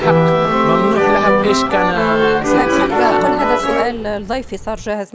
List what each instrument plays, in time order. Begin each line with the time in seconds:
0.00 double bass E3, trombone B3, violin G4, oboe E5
0.46 double bass A3, trombone C4
0.96 double bass B3, trombone D4, oboe D5
1.20 double bass G3, trombone B3
1.44 trombone C4, double bass C4, oboe E5
1.69 double bass B3, trombone D4, oboe D5
1.93 double bass A3, trombone E4, violin A4, oboe C5
2.20 trombone F#4
2.42 double bass B3, violin D4, trombone G4, oboe B4
2.65 double bass C#4, violin E4
2.89 double bass D4, trombone D4, violin F#4, oboe A4
3.19 double bass F#3
3.37 double bass G#3, violin B4, oboe E5
3.61 double bass A#3, trombone C#4, violin C#5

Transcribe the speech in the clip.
حق ممنوح لها بإيش كان سيصير طيب خلينا لها؟ نقول هذا السؤال الضيفي صار جاهز